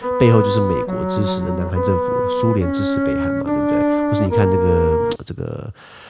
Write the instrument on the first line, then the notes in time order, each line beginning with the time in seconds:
bassoon
0.01 B3
0.86 F#3
1.73 B3
2.59 C#4
3.44 D4
4.29 A#3